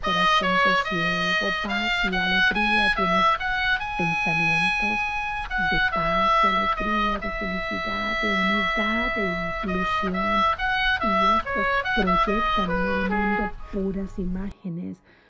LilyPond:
\new Staff \with { instrumentName = "oboe" } { \time 4/4 \tempo 4 = 142 dis''4 cis''4 dis''2 | f''4 fis''4 gis''4 e''4 | fis''4 gis''2.~ | gis''4 fis''4 e''2 |
dis''4 e''2.~ | e''2. dis''4 | e''4 fis''4 e''4 cis''4 | fis''8 e''8 dis''4 b'4 gis'4 | }